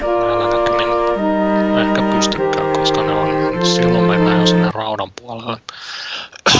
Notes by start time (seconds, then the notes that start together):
0.00 A#3 F4 A#4 D5
1.14 G3 D#4 D#5
2.34 D#3 G4 C5
3.52 F3 F4 A4
4.13 D#4